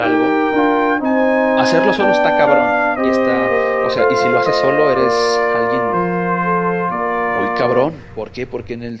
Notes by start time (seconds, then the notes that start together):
0.00 D#4 G4 A#4 G5
0.51 D4 F4
0.99 C4 D#4 C5 G#5
1.98 B3 D4 D5 G5
2.47 F5
2.95 C4 G4 C5 D#5
3.48 A#3
3.95 A3 F4 F5
4.45 D#5
4.94 A#3 A#4 D5
5.92 F3 C5
6.43 A4
6.89 A#3 A#4 D5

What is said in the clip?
algo, hacerlo solo está cabrón. Y está, o sea, y si lo haces solo eres alguien muy cabrón. ¿Por qué? Porque en el